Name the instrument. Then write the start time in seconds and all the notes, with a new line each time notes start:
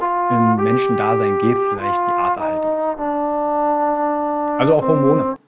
trombone
0.00 F4
0.57 G4
1.78 F4
2.37 D#4
2.97 D4
4.77 C4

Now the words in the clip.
im Menschendasein geht, vielleicht die Arterhaltung. Also auch Hormone